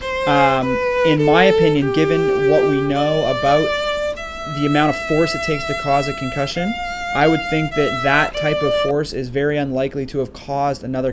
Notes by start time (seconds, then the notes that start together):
0.01 C5
0.61 B4
1.17 A4
1.81 G4
2.95 D5
4.16 E5
6.55 F5
7.71 E5
8.33 D5